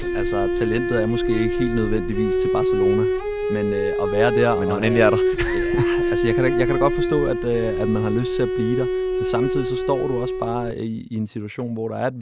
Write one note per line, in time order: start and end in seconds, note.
0.00 2.12 F4
2.12 3.19 F#4
3.19 4.80 G#4
4.83 5.35 F#4
5.35 7.50 F4
7.51 10.71 F#4